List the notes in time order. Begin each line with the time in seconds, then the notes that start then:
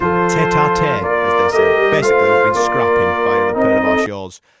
0.00 F3 F4 A4 C5
1.00 A#3 A#4 D5
1.51 A3 G4 D#5
1.76 G3
2.00 A3 F4 C5 F5
2.53 A#3 A#4 D5
3.53 C4 D#4 D#5
3.83 A4